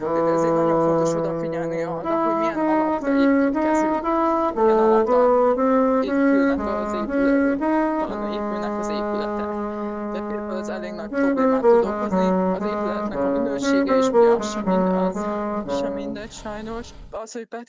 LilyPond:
\new Staff \with { instrumentName = "bassoon" } { \time 4/4 \tempo 4 = 119 e1 | e'4 dis'4 cis'4 dis'4 | e'4 a4 b4 c'4 | cis'4 gis4 cis'4 dis'4 |
gis1~ | gis2 cis'8 c'8 ais8 gis8 | fis4 gis4 cis4 cis'8 c'8 | ais8 gis8 fis4 gis4 cis4 | }